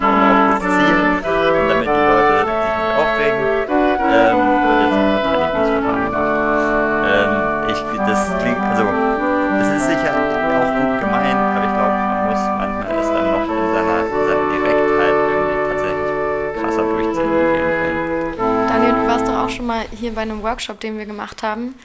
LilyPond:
<<
  \new Staff \with { instrumentName = "flute" } { \time 4/4 \tempo 4 = 98 a'4 d''4 e''4 fis''4 | e''2 fis''2 | e''4. d''2~ d''8~ | d''1 |
e''2 d''2~ | d''4 e''4 cis''4 d''4~ | d''2. cis''4 | b'2 a'2 | }
  \new Staff \with { instrumentName = "oboe" } { \time 4/4 e'4 a'4 b'8 cis''8 d''4 | cis''2 b'8 ais'8 b'4~ | b'4. a'16 g'16 fis'2~ | fis'4 g'2.~ |
g'1~ | g'4 b'4 a'2~ | a'1 | gis'2 e'2 | }
  \new Staff \with { instrumentName = "clarinet" } { \time 4/4 cis'4 d'4 g'4 a'4~ | a'4. g'8 fis'8 e'8 d'4~ | d'8 cis'16 b16 cis'4 a2~ | a4 b8 a8 b8 c'8 d'4~ |
d'8 c'16 b16 c'4 b2~ | b4 e'2 fis'4~ | fis'2. e'4~ | e'2 c'2 | }
  \new Staff \with { instrumentName = "bassoon" } { \time 4/4 g4 fis4 e4 d4 | a2 d'8 cis'8 b8 a8 | g8 e8 a8 a,8 d2~ | d4 g8 fis8 g8 a8 b8 g8 |
c8 d8 e8 c8 g2~ | g4 gis4 a4 d4~ | d2. a4 | e2 a,2 | }
>>